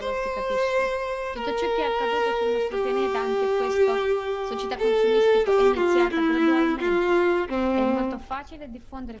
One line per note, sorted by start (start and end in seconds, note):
0.00 1.35 C5
1.35 2.71 A#4
2.71 4.75 G4
4.79 5.46 A4
5.46 5.76 G4
5.76 6.11 F4
6.11 6.79 E4
6.79 7.48 F4
7.49 8.17 C4